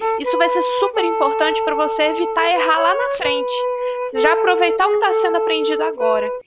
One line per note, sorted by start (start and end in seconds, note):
0.00 0.22 A4
0.23 0.92 B4
0.92 2.52 A4
2.53 2.73 B4
2.73 3.19 C#5
3.20 4.11 B4
4.12 4.80 A4
4.81 5.04 G#4
5.04 5.96 A4
5.96 6.41 B4